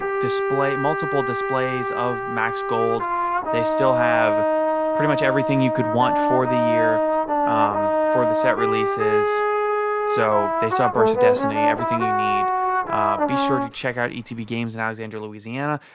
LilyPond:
\new Staff \with { instrumentName = "trombone" } { \time 4/4 \tempo 4 = 140 g'1~ | g'2. f'4 | dis'1~ | dis'2 d'4 dis'4~ |
dis'4 d'4 dis'2 | g'4 gis'2. | e'4 fis'8 a8 b8 cis'8 d'8 e'8 | fis'2 e'8. d'16 cis'4 | }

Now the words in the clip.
display multiple displays of Max Gold. They still have pretty much everything you could want for the year um, for the set releases. So they still have Burst of Destiny, everything you need. Uh, be sure to check out ETB Games in Alexandria, Louisiana.